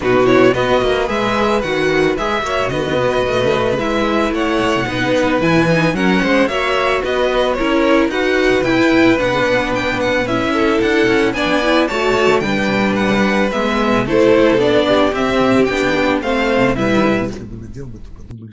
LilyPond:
<<
  \new Staff \with { instrumentName = "violin" } { \time 4/4 \tempo 4 = 111 b'8 cis''8 dis''4 e''4 fis''4 | e''4 dis''2 e''4 | fis''2 gis''4 fis''4 | e''4 dis''4 cis''4 fis''4 |
g''4 fis''4 g''8 fis''8 e''4 | fis''4 gis''4 a''4 g''4 | fis''4 e''4 c''4 d''4 | e''4 g''4 f''4 e''4 | }
  \new Staff \with { instrumentName = "violin" } { \time 4/4 fis'4 b'2.~ | b'8 cis''8 b'2. | cis''4 b'2 ais'8 c''8 | cis''4 b'4 ais'4 b'4~ |
b'2.~ b'8 a'8~ | a'4 d''4 cis''4 b'4~ | b'2 a'4. g'8~ | g'2 c''4 b'4 | }
  \new Staff \with { instrumentName = "viola" } { \time 4/4 dis'8 e'8 fis'4 gis'4 fis'4 | gis'8 fis'2~ fis'8 e'4~ | e'4 dis'4 e'8 dis'8 cis'4 | fis'2 e'4 fis'4 |
e'4 d'2 e'4~ | e'4 d'8 e'8 fis'4 d'4~ | d'4 b4 e'4 d'4 | c'4 d'4 c'4 e'4 | }
  \new Staff \with { instrumentName = "cello" } { \time 4/4 b,4 b8 ais8 gis4 dis4 | gis8 ais8 b4 a4 gis4 | a4 b4 e4 fis8 gis8 | ais4 b4 cis'4 dis'4 |
e'4 b2 cis'4 | d'8 cis'8 b4 a4 g4~ | g4 gis4 a4 b4 | c'4 b4 a4 g4 | }
>>